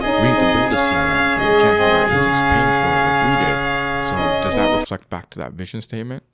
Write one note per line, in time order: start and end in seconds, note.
0.00 0.35 C#4
0.00 0.70 D#4
0.00 4.83 G#4
0.00 0.69 D#5
0.35 0.70 C4
0.70 1.39 C#4
0.70 1.73 C#4
0.70 1.38 F5
1.38 2.10 G#3
1.38 2.07 D#5
1.74 2.09 C4
2.09 4.18 C#3
2.09 4.52 C#4
2.09 4.16 F5
4.16 4.52 C#4
4.16 4.84 D#5
4.52 4.84 B3
4.52 4.84 D#4